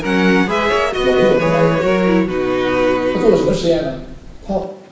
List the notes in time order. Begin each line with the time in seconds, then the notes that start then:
0.00 F#3 C#4 A#4 F#5
0.47 G#3 G#4 B4 E5
0.68 A#3 C#5
0.92 B3 F#4 D#5
1.16 B4
1.37 E3 G#4 C#5
1.79 F#3 F#4 A#4
2.06 E4
2.26 B2 D#4 F#4 B4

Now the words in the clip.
我没有 xrs。他做了什么实验呢？他